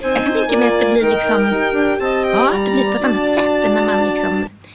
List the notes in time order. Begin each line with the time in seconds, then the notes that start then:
0.00 C4 D#4 C5 G#5
0.47 A#3 F4 D5
0.97 D#3 D#4 A#4 G5
1.49 D#4 G4
1.73 D4
1.99 C4 D#5 A5
2.23 G5
2.49 G3 D5 A#5
2.98 D4 F#4 A5